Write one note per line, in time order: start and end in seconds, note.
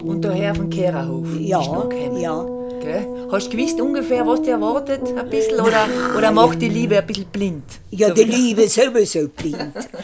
0.00 1.71 E3
1.72 3.57 B3
3.57 4.14 E4
4.15 4.68 D#4
4.68 4.97 C#4
5.00 5.28 B3
5.30 5.86 A3
5.86 6.38 B3
6.38 6.95 E3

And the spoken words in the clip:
Und daher vom Kehrerhof Ja, bist du noch gekommen. ja. Gell? Hast du gewusst ungefähr, was dir erwartet? Ein bisschen? Oder, oder macht die Liebe ein bisschen blind? Ja, So die wie- Liebe sowieso blind.